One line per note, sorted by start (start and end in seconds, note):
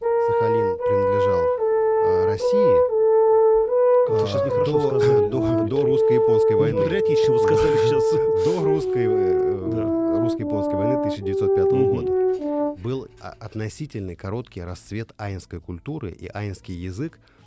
0.01 0.79 A#4
0.79 1.58 B4
1.58 2.38 A4
2.40 2.89 B4
2.89 3.68 A4
3.68 4.07 B4
4.07 4.27 A4
4.31 4.48 C#5
4.48 4.68 B4
4.71 4.90 A4
4.90 5.30 G#4
5.30 5.70 E4
5.72 6.72 A4
6.72 6.89 B4
6.89 8.59 A4
8.59 8.78 G4
8.78 9.58 F#4
9.61 10.39 E4
10.39 11.19 D4
11.21 11.99 G4
11.99 12.38 F#4
12.38 12.78 D4